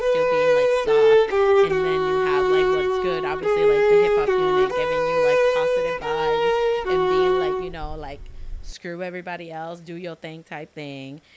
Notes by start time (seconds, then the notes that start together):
0.00 B4
0.85 A4
1.30 G4
1.70 F#4
3.42 G#4
4.27 F#4
4.70 B4
6.02 A#4
6.84 F#4